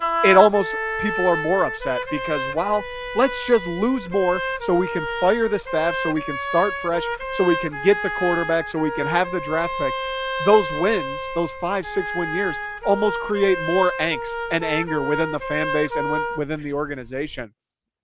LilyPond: \new Staff \with { instrumentName = "oboe" } { \time 4/4 \tempo 4 = 117 e'4 a'2~ a'8 b'8 | c''4 b'2. | c''4 ais'2 c''4 | cis''4. ais'8 c''4 gis'4~ |
gis'4 ais'4 c''2~ | c''2. gis'4~ | gis'4 ais'4 c''4. ais'8~ | ais'8 a'8 ais'4 c''4 ais'4 | }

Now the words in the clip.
it almost people are more upset because well let's just lose more so we can fire the staff so we can start fresh so we can get the quarterback so we can have the draft pick. Those wins those five six win years almost create more angst and anger within the fan base and within the organization.